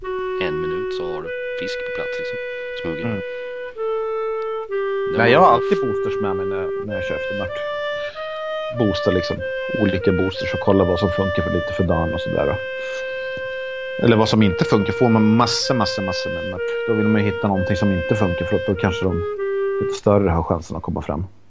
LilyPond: \new Staff \with { instrumentName = "clarinet" } { \time 4/4 \tempo 4 = 96 fis'2 b'2~ | b'2 a'4. g'8~ | g'2. c''4 | d''4 dis''4 d''4 c''4 |
ais'8 c''8 d''2 c''4~ | c''2. ais'4~ | ais'4 c''4. ais'4. | c''2 ais'8 gis'8 g'4 | }